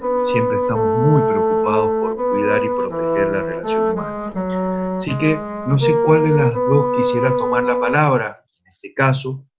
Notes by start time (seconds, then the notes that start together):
0.00 B3
0.72 A3
2.15 B3
2.89 E3
3.62 A3
3.94 G#3
4.34 F#3
5.06 G#3
5.80 A#3
6.52 B3